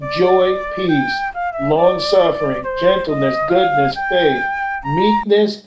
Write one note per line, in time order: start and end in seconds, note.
0.00 0.88 D5
0.88 1.32 G5
1.34 1.52 F5
1.52 1.74 E5
1.76 2.63 D5
2.63 3.07 C5
3.08 3.49 D#5
3.49 3.93 F5
3.94 4.82 G5
4.82 5.23 A#5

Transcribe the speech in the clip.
joy, peace, long suffering, gentleness, goodness, faith, meekness,